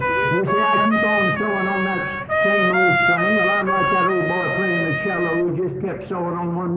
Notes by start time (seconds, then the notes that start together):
0.00 B4
0.46 C#5
0.90 D#5
1.36 C#5
2.28 D#5
2.73 F5
3.17 D#5
3.65 C#5
4.08 D#5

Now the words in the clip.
You see, I keep on sewing on that same old string. Well, I'm like that old boy playing the cello who just kept sewing on one